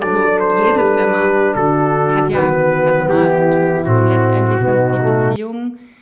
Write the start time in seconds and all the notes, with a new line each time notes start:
0.00 F#3 D4 A4 D5
0.39 C5
0.77 G3 B4
1.18 G4
1.54 D3 F#4 A4
2.31 D#3 B3 B4
3.08 E3 E4 G4
3.84 A2 C4 F#4
4.59 B2 B3 D#4
5.00 A3